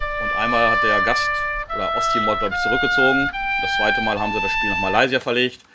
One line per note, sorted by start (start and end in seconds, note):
0.00 1.65 D5
1.69 2.50 E5
2.50 3.33 F5
3.33 4.16 G5
4.16 4.99 A5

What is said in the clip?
Und einmal hat der Gast oder Osttimor, glaube ich, zurückgezogen. Und das zweite Mal haben sie das Spiel nach Malaysia verlegt.